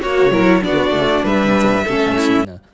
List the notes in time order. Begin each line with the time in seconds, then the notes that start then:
0.00 A#3 F#4 C#5
0.30 F#3 E4 A#4
0.61 B3 D4 F#4 D5
0.90 A3
1.23 G3 B4 E5
1.84 A3 C#4 A4
2.16 E4